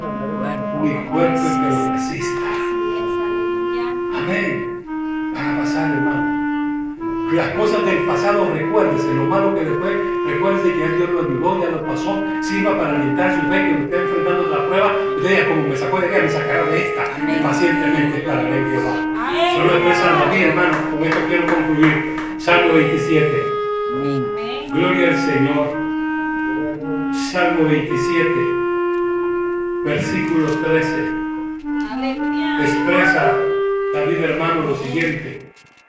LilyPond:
\new Staff \with { instrumentName = "clarinet" } { \time 4/4 \tempo 4 = 56 gis4 c'4 f'2~ | f'8 dis'8 d'4. e'8 f'4 | e'4 f'2 dis'4 | d'4 g'2 gis'4 |
d'4 dis'4 f'4 dis'4~ | dis'4 gis'2 cis'4 | dis'4 cis'8 dis'8 f'2 | dis'4. d'16 c'16 d'4 g'4 | }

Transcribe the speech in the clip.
cambiará. Cuerpo. cuerpo que lo resista. Así es, aleluya. Amén. Van a pasar, hermano. Las cosas del pasado, recuérdese, lo malo que después, recuérdese que ya Dios lo ayudó, ya lo pasó, sirva para alentar su fe, que lo esté enfrentando otra prueba. Usted diga, como me sacó de acá, me sacará de esta. Amén. Pacientemente para el Jehová. Solo expresa la vida, hermano. Con esto quiero concluir. Salmo 27. Amén. Amén. Gloria al Señor. Salmo 27, versículo 13, Aleluya. expresa David hermano lo siguiente.